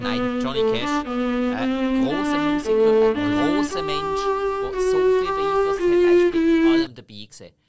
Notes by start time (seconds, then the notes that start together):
0.00 B3
0.53 A3
0.80 D4
1.05 B3
1.56 C4
2.10 D4
2.65 A3
3.15 D4
3.70 G4
4.73 F#4
5.25 G4
5.79 F4
6.33 E4